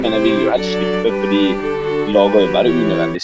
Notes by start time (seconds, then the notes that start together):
0.00 C3 E4 G4 C5
0.53 F#3 D4 A4 D5
1.05 G3 G4 B4
1.61 D3 A4
1.83 F#4
2.11 G3 G4 B4
2.37 F#3
2.62 E3 E4 C#5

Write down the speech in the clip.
men jeg vil jo helst slippe fordi lager jo bare unødvendig